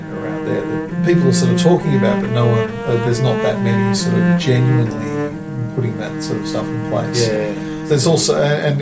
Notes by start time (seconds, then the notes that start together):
0.00 D#3
0.90 F3
1.80 G3
2.26 A3
2.69 A#3
3.11 A3
3.53 G3
4.00 F3
4.42 D#3
4.89 D3
5.31 D#3